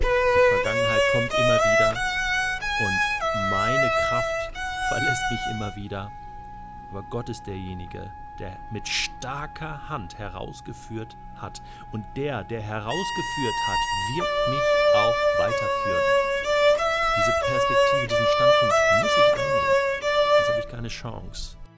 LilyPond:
\new Staff \with { instrumentName = "violin" } { \time 4/4 \tempo 4 = 93 b'4 cis''4 dis''8 e''8 fis''4 | gis''4 e''2 fis''4~ | fis''4 gis''2.~ | gis''1~ |
gis''1 | ais''2 d''2 | cis''4. d''8 e''4 cis''4 | d''4 e''8 d''8 cis''4 d''4 | }